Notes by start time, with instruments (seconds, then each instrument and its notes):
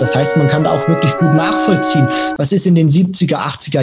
0.00 tuba C#4, trombone A#4, horn C#5, trumpet F#5
0.60 trombone G#4, trumpet E5
1.18 tuba D#4, trombone F#4, trumpet F#5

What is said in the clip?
Das heißt, man kann da auch wirklich gut nachvollziehen, was ist in den 70er, 80er